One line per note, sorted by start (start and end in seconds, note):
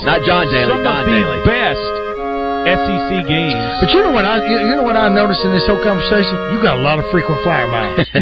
0.00 2.14 G#3
0.00 3.21 G#4
0.00 2.14 C5
0.00 2.15 D#5
2.14 3.75 C#4
2.14 3.21 C#5
2.14 3.23 F5
3.22 3.75 A#4
3.22 4.83 D#5
3.22 4.31 F#5
3.75 4.28 C4
3.75 5.37 G#4
4.31 4.84 C#4
4.31 5.37 F5
4.83 5.37 C4
4.83 6.98 C#5
5.37 5.90 A#3
5.37 5.89 F#4
5.37 8.04 D#5
5.89 6.96 F#3
5.89 6.96 A#4
6.96 8.03 G#3
6.96 7.51 G#4
6.96 8.04 C5
7.51 8.04 F#4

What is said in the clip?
Not John Daly, Some Don of the Daly. best SEC games. But you know what I you you know what I noticed in this whole conversation? You got a lot of frequent flyer miles.